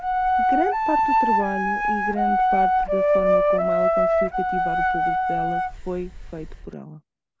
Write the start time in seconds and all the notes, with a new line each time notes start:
0.00 F#5
0.71 A5
1.42 G#5
2.15 F#5
2.87 D5
3.57 E5
4.31 F#5